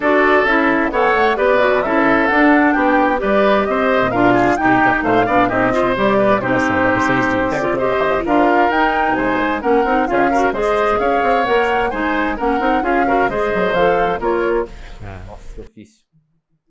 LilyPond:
<<
  \new Staff \with { instrumentName = "flute" } { \time 4/4 \tempo 4 = 131 d''4 e''4 fis''4 d''4 | e''4 fis''4 g''4 d''4 | dis''4 f''4 g''4 f''4 | dis''4 d''4 c''2~ |
c''8 d''8 dis''4 f''4 g''4 | gis''4 fis''4 f''4 dis''4 | f''4 fis''4 gis''4 fis''4 | f''4 dis''4 f''4 cis''4 | }
  \new Staff \with { instrumentName = "oboe" } { \time 4/4 a'2 cis''4 b'4 | a'2 g'4 b'4 | c''4 ais'8 gis'8 g'4 c''8 d''8 | g'8 c''4 b'8 g'2~ |
g'4 c''4 ais'2 | c''4 ais'4 gis'8 ais'8 c''4 | cis''2 c''4 ais'4 | gis'8 ais'8 c''2 ais'4 | }
  \new Staff \with { instrumentName = "clarinet" } { \time 4/4 fis'4 e'4 a'4 g'8 fis'8 | e'4 d'2 g'4~ | g'4 f'4 dis'4. d'8 | dis'8 f'8 g'4 dis'2~ |
dis'8 f'8 g'4 f'4 dis'4~ | dis'4 cis'8 dis'8 f'8 fis'8 gis'4~ | gis'4 ais'4 dis'4 cis'8 dis'8 | f'8 fis'8 gis'4 a'4 f'4 | }
  \new Staff \with { instrumentName = "bassoon" } { \time 4/4 d'4 cis'4 b8 a8 b4 | cis'4 d'4 b4 g4 | c'4 d'4 dis'4 a8 b8 | c'4 g4 c'2~ |
c'2 d'4 dis'4 | gis4 ais8 c'8 cis'4 gis4 | cis'8 c'8 ais4 gis4 ais8 c'8 | cis'4 gis8 fis8 f4 ais4 | }
>>